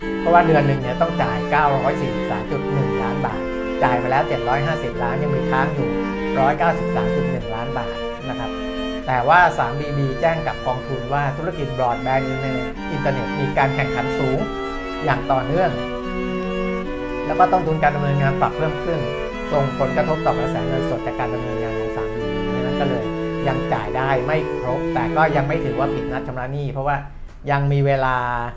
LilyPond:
<<
  \new Staff \with { instrumentName = "violin" } { \time 4/4 \tempo 4 = 73 a'4 d''4 c''4 ais'4 | c''4 d''4 c''4 ais'4 | c''4 d''4 dis''4 d''4~ | d''2 dis''8 f''4 g''8~ |
g''8 f''4 e''4 d''4 cis''8~ | cis''8 b'4 cis''4 d''4 e''8~ | e''4 d''8 cis''4. d''4 | cis''4 b'2 a'4 | }
  \new Staff \with { instrumentName = "violin" } { \time 4/4 e'4 a'2 g'4 | f'2~ f'8 dis'8 d'8 ais8 | f'1~ | f'2.~ f'8 ais'8~ |
ais'8 a'4 g'8 fis'2~ | fis'4. ais'4 b'4.~ | b'8 a'8 gis'8 a'2~ a'8~ | a'2~ a'8 gis'8 e'4 | }
  \new Staff \with { instrumentName = "viola" } { \time 4/4 cis'4 d'4 dis'4 d'4 | c'4 ais4 a4 ais8 dis'8 | a4 ais4 c'4 ais4~ | ais2~ ais8 c'4 d'8~ |
d'8 c'4 cis'4. b4 | ais8 d'4 fis'2 b8~ | b8 e'2~ e'8 d'4 | e'4 fis'4 e'8. d'16 cis'4 | }
  \new Staff \with { instrumentName = "cello" } { \time 4/4 g4 f4 fis4 g4 | a4 ais4 f4 g4 | f4 ais4 a4 ais4 | ais,4. ais4 a4 g8~ |
g8 a4 ais4 b4 fis8~ | fis8 b,4 fis4 b8 a8 gis8 | fis8 e4 a4. fis4 | e4 d4 e4 a,4 | }
>>